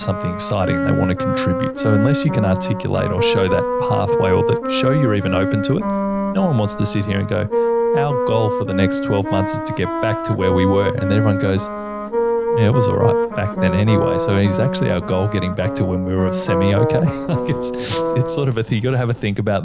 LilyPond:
\new Staff \with { instrumentName = "bassoon" } { \time 4/4 \tempo 4 = 104 gis4 cis'4 c'4 cis'4 | fis4 gis8 ais8 b4 ais4 | c'4 cis'4 g4 gis4~ | gis4 ais4 b4 cis'4 |
dis'4 e'4 b4 cis'4 | gis4 ais4 b8 ais8 gis8 fis8 | e4 fis4 gis4 cis4 | fis8 e8 dis8 cis8 b,4 e4 | }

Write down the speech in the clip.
something exciting and they want to contribute. So unless you can articulate or show that pathway or that show you're even open to it, no one wants to sit here and go, our goal for the next 12 months is to get back to where we were. And then everyone goes, yeah, it was all right back then anyway. So it actually our goal getting back to when we were semi okay. like it's it's sort of a thing. You got to have a think about